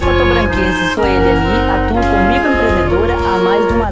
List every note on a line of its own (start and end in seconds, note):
0.00 0.94 F3
0.00 0.47 F4
0.00 0.48 C#5
0.00 0.96 G#5
0.47 0.95 D#4
0.47 0.97 C5
0.95 1.43 A#3
0.95 1.44 C#4
0.95 1.94 A#4
0.95 1.94 F#5
1.43 1.91 C4
1.43 1.92 D#4
1.92 2.41 C#4
1.92 3.84 F4
1.92 2.90 G#4
1.92 2.43 F5
2.43 2.89 C4
2.43 2.87 D#5
2.87 3.84 A#3
2.87 3.84 A#4
2.87 3.84 C#5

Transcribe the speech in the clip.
patobranquenses, sou Eliani, atuo como microempreendedora há mais de uma